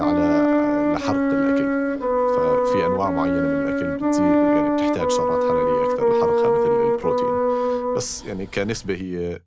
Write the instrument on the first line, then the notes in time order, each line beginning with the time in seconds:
bassoon
0.00 D4
0.98 C#4
2.00 B3
3.01 C#4
4.00 D4
4.98 B3
5.99 A#3
7.01 B3